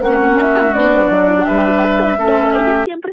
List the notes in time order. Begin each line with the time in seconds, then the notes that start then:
0.00 A#3 C#4 F#4 F#5
0.39 E5
0.73 B3 D4 D5
1.10 F#3
1.44 G3 B4 E5
2.18 A3 C#4 A4
2.53 G4